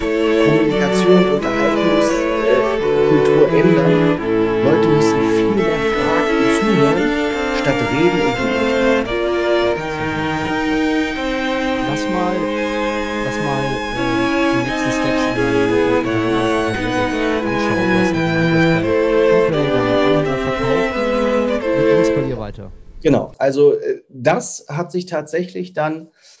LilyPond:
<<
  \new Staff \with { instrumentName = "violin" } { \time 4/4 \tempo 4 = 86 cis''4 d''4 e''8 d''8 cis''4 | b'2 a'2 | e''2 f''2~ | f''4 d''4 g''2~ |
g''2 gis''2~ | gis''2. fis''4~ | fis''4 gis''4 g''4 c''4 | d''4 e''4.~ e''16 d''16 c''4 | }
  \new Staff \with { instrumentName = "violin" } { \time 4/4 a'2 b'4. a'8~ | a'4 gis'4 e'2 | a'2. ais'4 | c''4 ais'2. |
c''1 | cis''4 dis''4 gis'4 cis''4 | b'2. a'4 | g'4. a'8 b'4 a'4 | }
  \new Staff \with { instrumentName = "viola" } { \time 4/4 e'4 fis'4 e'4. fis'16 g'16 | fis'4 e'8 d'8 cis'2~ | cis'8 d'8 e'8 cis'8 d'2 | c'4 f'4 dis'2~ |
dis'1 | e'4 dis'4 e'2 | dis'4 e'2. | d'4 c'4 b4 e'4 | }
  \new Staff \with { instrumentName = "cello" } { \time 4/4 a4 fis4 gis4 a4 | d4 e4 a,2 | a8 b8 cis'8 a8 d'8 c'8 ais4 | a4 ais4 dis4 dis'4 |
c'4 gis2. | cis'4 c'4 cis'8 b8 a4 | b8 a8 gis8 fis8 e4 a4 | b4 c'4 gis4 a4 | }
>>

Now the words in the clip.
Kommunikations-, Unterhaltungskultur äh, ändern. Leute müssen viel mehr fragen und zuhören, statt reden und beurteilen. Ja, ja, sehr schön auf den Punkt gebracht. Lass mal, lass mal ähm, die nächsten Steps in deinem äh, unternehmerischen Karriere anschauen. Du hast ja gemeint, du hast bei eBay dann Anhänger verkauft. Wie ging es bei dir weiter? Genau, also äh, das hat sich tatsächlich dann